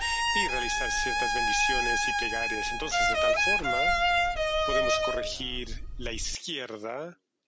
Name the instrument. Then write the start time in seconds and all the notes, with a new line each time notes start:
violin
0.00 A#5
0.48 G#5
2.91 F5
3.14 D#5
3.36 G#5
3.63 F5
4.35 D#5